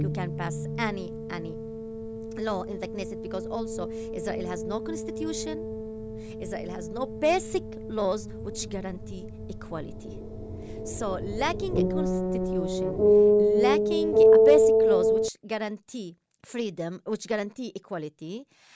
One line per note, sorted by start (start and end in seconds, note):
0.00 11.75 A3
11.75 12.93 F#3
12.97 14.12 G#3
14.12 15.28 A3